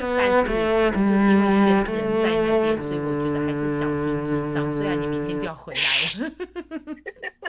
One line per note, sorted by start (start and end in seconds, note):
0.00 0.45 B3
0.47 0.92 A3
0.94 1.85 G3
1.86 2.77 A3
2.78 5.48 D3